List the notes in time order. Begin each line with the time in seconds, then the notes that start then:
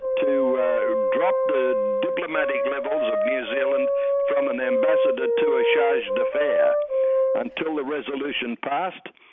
0.00 C5
2.31 C#5
2.83 D#5
3.44 C#5
4.59 C5
5.17 A#4
6.06 C5
6.31 D5
6.88 C5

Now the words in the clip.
to uh, drop the diplomatic levels of New Zealand from an ambassador to a charge d'affaires. Until the resolution passed,